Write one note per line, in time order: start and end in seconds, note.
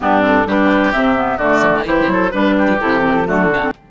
0.00 0.46 G2
0.00 0.21 B3
0.00 0.47 D4
0.00 0.24 G4
0.21 0.44 C4
0.21 0.49 A4
0.46 0.92 G3
0.46 0.94 D4
0.46 1.37 G4
0.46 0.92 B4
0.92 1.37 C3
0.92 1.15 C4
0.92 1.38 E5
1.15 1.39 B3
1.37 1.84 D3
1.37 1.84 A3
1.37 1.83 F#4
1.37 1.84 D5
1.84 2.07 E3
1.84 2.31 E4
1.84 2.10 G4
1.84 2.33 C5
2.07 2.30 F#3
2.07 2.31 A4
2.31 2.80 G3
2.31 2.78 D4
2.31 2.54 B4
2.31 2.80 B4
2.58 3.27 G4
2.79 3.27 C3
2.79 3.00 E4
2.79 3.71 A4
3.00 3.23 C4
3.25 3.71 D3
3.25 3.49 A3
3.25 3.71 F#4
3.49 3.61 D4
3.62 3.71 C4